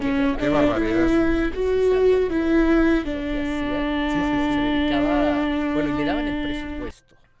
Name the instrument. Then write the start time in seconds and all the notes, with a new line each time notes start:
viola
0.00 C#4
0.39 D4
0.74 E4
1.53 F#4
2.29 E4
3.05 D4